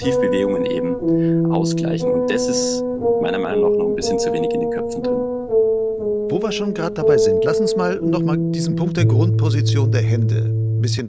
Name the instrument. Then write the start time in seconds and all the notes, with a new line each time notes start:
tuba
0.01 B3
1.00 E3
2.00 B3
3.01 A#3
3.49 G#3
4.02 A#3
5.01 B3
5.48 A3
5.98 G#3
7.00 A3
7.99 E3
8.98 A2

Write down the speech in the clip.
Tiefbewegungen eben ausgleichen. Und das ist meiner Meinung nach noch ein bisschen zu wenig in den Köpfen drin. Wo wir schon gerade dabei sind, lass uns mal nochmal diesen Punkt der Grundposition der Hände ein bisschen